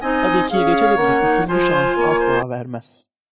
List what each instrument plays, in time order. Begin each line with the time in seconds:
0.00 bassoon C4, clarinet D#4, oboe D#5, flute G#5
0.49 bassoon C#4, clarinet G#4, oboe C#5, flute F5
0.96 bassoon A#3, clarinet C#4, flute F#5
1.20 clarinet D#4
1.46 bassoon F3, clarinet F4, oboe C5, flute G#5
1.96 bassoon A#3, oboe C#5
2.20 oboe C5